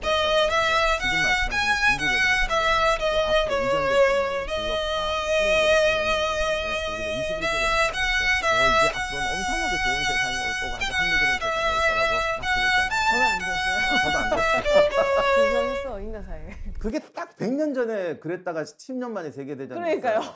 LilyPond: \new Staff \with { instrumentName = "violin" } { \time 4/4 \tempo 4 = 121 dis''4 e''4 fis''4 gis''4 | fis''4 e''4 dis''4 cis''4~ | cis''4 dis''2.~ | dis''2. e''4 |
fis''4 e''4 fis''2~ | fis''4.~ fis''16 g''16 fis''4 e''4~ | e''4 fis''4 a''4 fis''4~ | fis''4 e''8 d''8 cis''2 | }